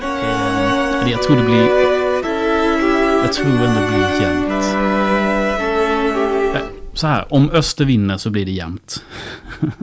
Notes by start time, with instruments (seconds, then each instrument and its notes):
0.00 cello A#3, viola C#4, violin C#5 F#5
1.11 cello B3, viola F#4, violin B4 D5
2.22 cello C#4, viola E4, violin A4 E5
2.80 violin G4
3.34 viola D4, cello D4, violin F#4 F#5
4.46 cello G3, violin B4 E5
5.56 cello A3, viola C#4, violin A4
6.13 violin G4